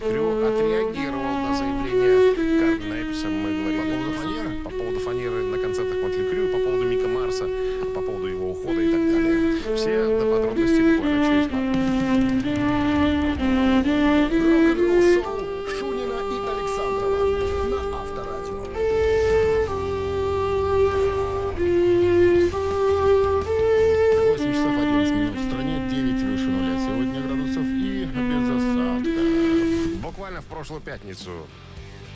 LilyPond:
\new Staff \with { instrumentName = "viola" } { \time 4/4 \tempo 4 = 64 a4 cis'4 fis'8 e'8 dis'4~ | dis'4 fis'2.~ | fis'4~ fis'16 e'4 a4 e'8 d'16~ | d'16 c'4 d'4 c'8 d'8 e'8 f'16~ |
f'16 g'2.~ g'8. | a'4 g'2 f'4 | g'4 a'4 d'4 c'4~ | c'2 b4 e'4 | }